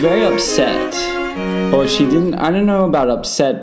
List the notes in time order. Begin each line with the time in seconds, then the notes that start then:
0.00 A#3 F4 A#4 C#5
0.45 C4 D#4 G#4 D#5
0.68 F#4
0.89 C#4 F4 F5
1.34 F#3 A#4 D#5
1.81 G#3 C4 G#4
2.03 F#4